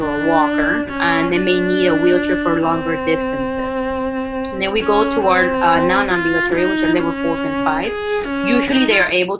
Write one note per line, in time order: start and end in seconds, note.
0.00 0.87 D4
0.88 1.32 C#4
1.33 2.61 D4
2.61 4.79 C4
4.80 5.22 C#4
5.22 6.08 C4
6.08 6.51 F4
6.55 6.96 D#4
6.96 7.83 C#4
7.84 8.24 G#4
8.24 8.67 C#4
8.71 8.90 D#4
8.90 9.10 F4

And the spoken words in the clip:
or a walker, and they may need a wheelchair for longer distances. And then we go to our uh, non-ambulatory, which are level four and five. Usually they are able